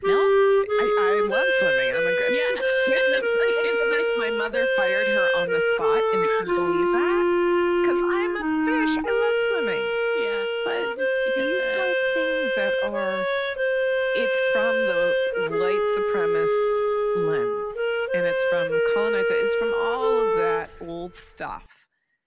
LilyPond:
\new Staff \with { instrumentName = "clarinet" } { \time 4/4 \tempo 4 = 93 g'4 gis'4 c''4 b'4 | c''4 ais'2 c''4~ | c''8 ais'8 a'4 f'2~ | f'4 dis'4 ais'2~ |
ais'4 c''2. | cis''4 c''2~ c''8. ais'16 | gis'2.~ gis'8 ais'8 | c''4 ais'2 a'4 | }